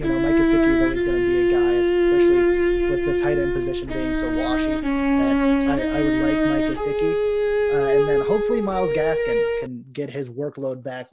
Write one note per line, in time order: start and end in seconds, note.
0.03 0.95 E4
0.95 3.85 F4
3.89 4.83 D#4
4.83 5.77 C#4
5.77 6.74 D#4
6.76 8.69 G#4
8.73 9.66 A#4